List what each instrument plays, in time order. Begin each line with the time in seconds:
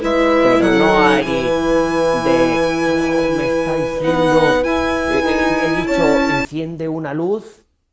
0.00 bassoon G#3, viola E4, horn B4, violin E5
0.61 bassoon F#3, horn A4, violin F#5
0.92 viola D#4
1.21 bassoon E3, viola E4, horn B4, violin G#5
4.01 bassoon B3, viola D#4, violin F#5
4.63 viola E4, bassoon E4, violin G#5
5.23 bassoon D#4
5.85 bassoon C#4, horn C#5, violin A5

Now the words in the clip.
Pero no hay de, oh, me está diciendo, he dicho, enciende una luz